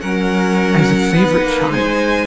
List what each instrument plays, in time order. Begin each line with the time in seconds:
0.00 cello F#3, viola C#4, violin A#4 F#5
1.14 cello B3, viola D#4, violin B4
1.42 cello A#3
1.69 cello G#3, violin C5 G#5